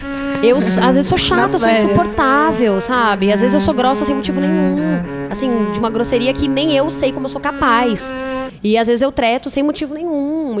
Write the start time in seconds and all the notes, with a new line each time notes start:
0.01 C#4
0.52 F#3
1.08 C#3
1.62 G#3
2.13 A3
2.65 A#3
2.96 G#3
3.19 G3
3.70 G#3
4.24 F#3
4.78 F3
5.04 C#3
5.32 G#3
5.85 C#3
7.44 C#4
7.99 C4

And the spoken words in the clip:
Eu, às vezes, sou chata, sou insuportável, sabe? Às vezes eu sou grossa sem motivo nenhum. Assim, de uma grosseria que nem eu sei como eu sou capaz. E às vezes eu treto sem motivo nenhum.